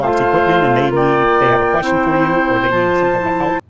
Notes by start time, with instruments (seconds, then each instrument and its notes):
0.00 bassoon A3, clarinet F4, oboe C5, flute F5
0.90 bassoon A#3, oboe D5, flute G5
1.80 bassoon C4, clarinet E4, oboe C5
2.70 bassoon F3, clarinet F4, flute A5
3.17 clarinet E4